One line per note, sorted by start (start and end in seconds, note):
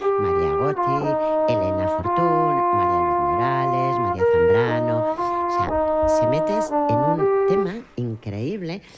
0.00 0.76 G4
0.76 1.01 F4
1.03 2.03 D#4
2.03 4.17 F4
4.17 4.67 A#4
4.67 5.17 D#4
5.17 5.67 F4
5.69 6.69 D#4
6.69 7.17 D4
7.17 7.68 G4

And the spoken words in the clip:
María Gotti, Elena Fortún, María Luz Morales, María Zambrano. O sea, se metes en un tema increíble